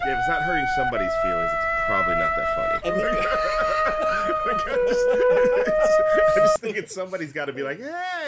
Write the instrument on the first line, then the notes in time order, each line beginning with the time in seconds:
flute
0.00 F#5
0.93 E5
2.82 D#5
4.71 B4
5.64 D#5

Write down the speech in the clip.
Yeah, if it's not hurting somebody's feelings, it's probably not that funny. And Like, I, just, I just think it's somebody's got to be like, hey,